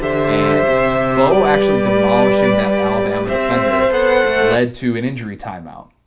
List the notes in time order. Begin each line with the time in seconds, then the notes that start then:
0.00 D3 G4 C5 E5
0.67 C3
1.30 G3 B4 D5
3.27 C4 C5 E5
3.89 B3 A4 F#5
4.25 A3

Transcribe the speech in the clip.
and Bo actually demolishing that Alabama defender led to an injury timeout.